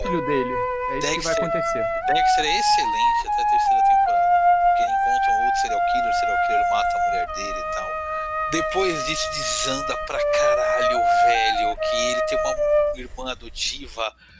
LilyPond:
\new Staff \with { instrumentName = "flute" } { \time 4/4 \tempo 4 = 148 b'2. e''4~ | e''4 fis''4 gis''4 ais''4 | gis''4 g''4 f''2 | g''2 f''2~ |
f''2 dis''2~ | dis''1~ | dis''4 d''4 dis''4 f''4 | g''8 f''8 dis''2 d''4 | }